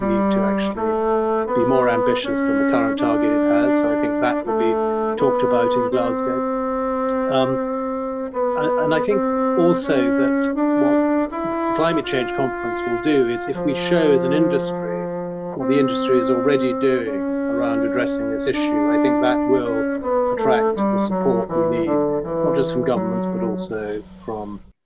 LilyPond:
\new Staff \with { instrumentName = "bassoon" } { \time 4/4 \tempo 4 = 81 g4 a4 b4 cis'4 | d'2 a4 b4 | c'2.~ c'16 b8.~ | b16 c'4 cis'4 d'4 e'8.~ |
e'16 f'2 f4.~ f16~ | f4 c'2 cis'4~ | cis'4 d'4. cis'8 b8 a8 | g8 fis8 e8 d8 e4 fis4 | }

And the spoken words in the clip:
need to actually be more ambitious than the current target it has. So I think that will be talked about in Glasgow. Um, and, and I think also that what the climate change conference will do is if we show as an industry what the industry is already doing around addressing this issue, I think that will attract the support we need, not just from governments, but also from